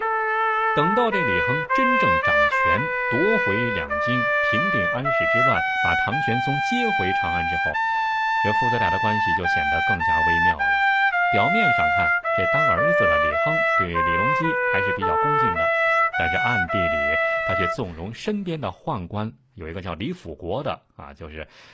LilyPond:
\new Staff \with { instrumentName = "trumpet" } { \time 4/4 \tempo 4 = 108 a'2 b'4 c''4 | d''8 c''8 b'2 d''4~ | d''4 e''4 fis''4 g''4~ | g''2 a''2~ |
a''4 g''4 a''4 g''4 | f''2 e''4 d''4 | e''4 c''4 b'4 a'4 | e''4 fis''4 e''2 | }